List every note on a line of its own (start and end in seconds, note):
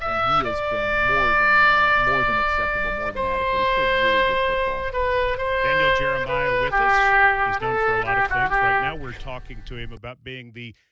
0.00 0.44 E5
0.44 3.12 D5
3.15 4.93 C5
4.93 5.37 B4
5.38 6.27 C5
6.28 6.71 B4
6.71 7.60 G4
7.60 8.05 A4
8.05 8.28 G4
8.29 8.49 F#4
8.49 8.94 G4